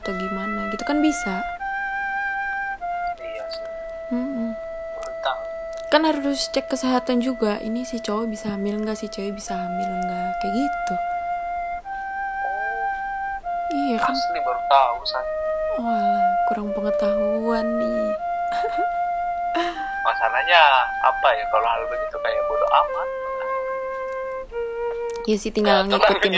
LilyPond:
\new Staff \with { instrumentName = "flute" } { \time 4/4 \tempo 4 = 76 e''4 f''4 g''4. f''8 | e''1~ | e''1 | f''2. g''4~ |
g''4 f''2 dis''4 | f''4 d''4 dis''4 f''4~ | f''4 g''2 f''8 dis''8 | d''4 c''2 ais'4 | }